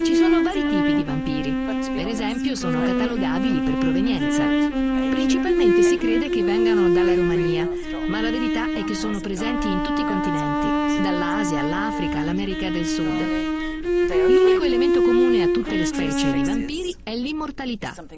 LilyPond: \new Staff \with { instrumentName = "viola" } { \time 4/4 \tempo 4 = 115 e'4 d'4 c'2~ | c'4 b4 c'2 | d'4 c'4. f'4 e'8 | f'2. dis'4~ |
dis'2 d'2~ | d'1 | dis'2~ dis'8 f'8 fis'4 | f'2 dis'8 cis'4. | }